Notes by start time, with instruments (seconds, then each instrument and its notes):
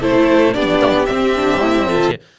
0.00 cello A3, viola E4, violin A4 C5
0.52 cello B3, viola D4, violin G4 D5
1.05 viola C4, cello C4, violin E5
1.35 viola D4
1.60 viola E4
1.87 viola F4, violin A4